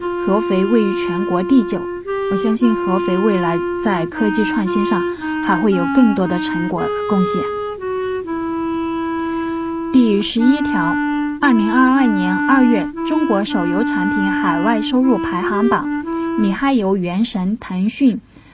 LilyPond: \new Staff \with { instrumentName = "clarinet" } { \time 4/4 \tempo 4 = 116 f'1 | g'4 f'2. | dis'4 f'4 dis'4 cis'4 | dis'4 gis'2 fis'4 |
e'1 | d'2 e'4 d'4~ | d'4 e'4 d'2~ | d'4 e'8. f'16 g'8 d'8 e'4 | }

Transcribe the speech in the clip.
合肥位于全国第九。我相信合肥未来在科技创新上还会有更多的成果贡献。第十一条，二零二二年二月，中国手游产品海外收入排行榜，米哈游《原神》、腾讯